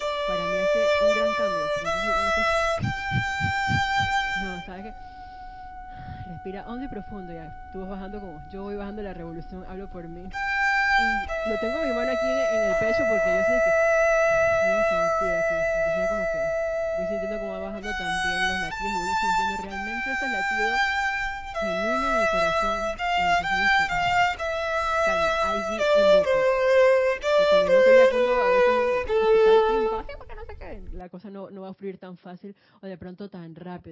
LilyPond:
\new Staff \with { instrumentName = "violin" } { \time 4/4 \tempo 4 = 64 d''2 e''4 g''4~ | g''4 fis''2.~ | fis''2. g''4 | e''1~ |
e''2. fis''4 | a''4 g''2 e''4~ | e''8 f''8 g''8 f''8 e''4. d''8 | c''4 d''8 c''8 b'4 a'4 | }